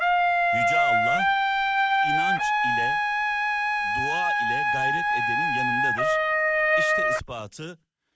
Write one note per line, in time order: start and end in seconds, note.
0.00 1.18 F5
1.18 2.38 G5
2.38 5.97 G#5
5.97 7.17 D#5